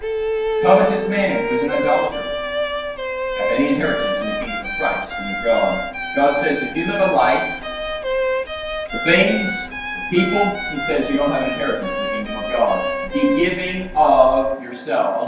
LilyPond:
\new Staff \with { instrumentName = "violin" } { \time 4/4 \tempo 4 = 142 a'2. ais'4 | c''4 d''2 c''4~ | c''4 d''4 dis''8 f''8 g''4 | f''2 g''2 |
gis''4 g''4 dis''4 c''4 | dis''4 f''4 fis''4 gis''4 | f''4 fis''8 f''8 dis''2 | cis''4 dis''4 cis''4 c''4 | }